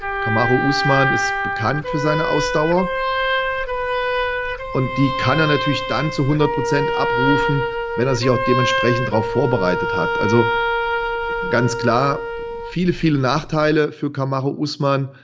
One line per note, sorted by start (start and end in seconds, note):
0.00 1.82 G4
1.84 2.75 B4
2.76 3.67 C5
3.67 4.57 B4
4.58 6.38 C5
6.38 8.20 A#4
8.21 9.11 C5
9.11 12.75 A#4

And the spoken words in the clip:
Kamaru Usman ist bekannt für seine Ausdauer. Und die kann er natürlich dann zu 100 Prozent abrufen, wenn er sich auch dementsprechend darauf vorbereitet hat. Also ganz klar, viele, viele Nachteile für Kamaru Usman.